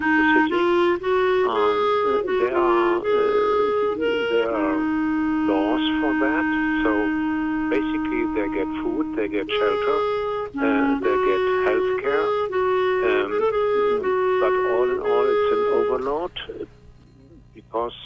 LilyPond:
\new Staff \with { instrumentName = "clarinet" } { \time 4/4 \tempo 4 = 120 dis'4 f'4 fis'4 gis'4~ | gis'8 fis'8 f'4 gis'2 | ais'4 dis'2.~ | dis'1~ |
dis'2. gis'4~ | gis'4 cis'4 fis'2 | gis'4 fis'4. gis'16 a'16 gis'4 | fis'2 gis'2 | }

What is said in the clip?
to city. Um, uh, there are uh, there are laws for that. So basically, they get food, they get shelter, uh, they get health care. Um, but all in all, it's an overload because